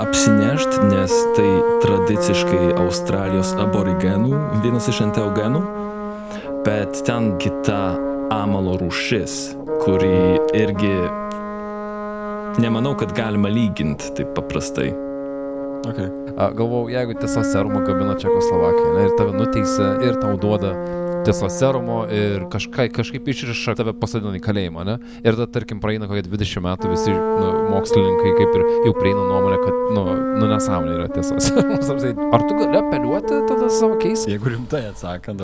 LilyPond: \new Staff \with { instrumentName = "bassoon" } { \time 4/4 \tempo 4 = 56 cis'8 c'8 ais4 f4 fis4 | gis2 cis2~ | cis4 dis4 gis2~ | gis4 cis2. |
cis'8 c'8 ais4 c'4 f4~ | f4 ais2.~ | ais4 a4 ais4 b4 | c'4 cis'4 d'4 a4 | }